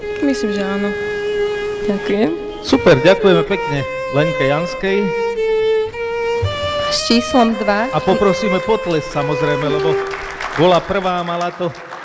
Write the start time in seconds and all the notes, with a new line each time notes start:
0.00 G#4
2.71 A#4
3.20 G#4
3.49 A#4
3.75 C5
4.86 A#4
5.36 A4
5.92 A#4
6.44 D5
6.97 D#5
7.51 C5
9.13 B4
9.66 G4